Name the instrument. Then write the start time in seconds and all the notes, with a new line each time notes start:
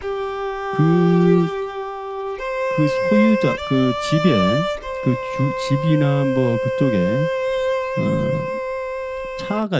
violin
0.01 G4
2.38 C5
3.57 D5
4.82 C5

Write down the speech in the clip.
그, 그 소유자, 그 집에, 그 주, 집이나 뭐 그쪽에, 어, 차가